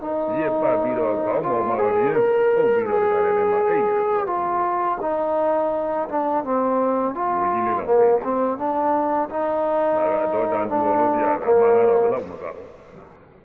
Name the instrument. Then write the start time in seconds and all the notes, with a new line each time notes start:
trombone
0.00 D#4
1.43 F4
1.78 G#4
2.14 A#4
2.85 G#4
4.26 F4
5.01 D#4
6.08 D4
6.44 C4
7.14 F4
7.84 A#3
8.23 C4
8.57 D4
9.30 D#4
10.68 D4
11.44 A#3